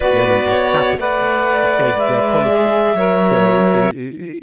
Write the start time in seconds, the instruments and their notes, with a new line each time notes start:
0.00 cello B3, saxophone F#4, violin B4, clarinet D5
0.49 violin C#5
0.97 cello A3, saxophone B4, violin D5, clarinet F#5
1.95 cello G#3, clarinet E5
2.47 saxophone G#4
2.93 cello F#3, saxophone A#4, violin C#5